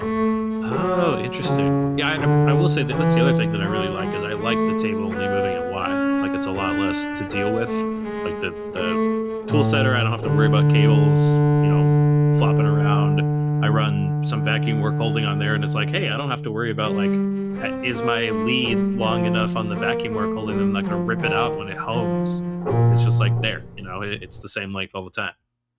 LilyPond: \new Staff \with { instrumentName = "double bass" } { \time 4/4 \tempo 4 = 82 a4 fis4 cis4 d4 | e4 fis8 gis8 a4 b4 | cis'4 d'4 b8 a8 gis4 | a4 a,4 d2~ |
d1~ | d2. g4 | c'8 ais8 a8 g8 f4 ais8 a8 | g8 f8 dis4 f4 ais,4 | }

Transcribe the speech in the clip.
Oh, interesting. Yeah, I, I will say that that's the other thing that I really like is I like the table only moving in Y. Like it's a lot less to deal with. Like the the tool setter, I don't have to worry about cables, you know, flopping around. I run some vacuum work holding on there, and it's like, hey, I don't have to worry about like, is my lead long enough on the vacuum work holding them? I'm not going to rip it out when it homes. It's just like there, you know, it, it's the same length all the time.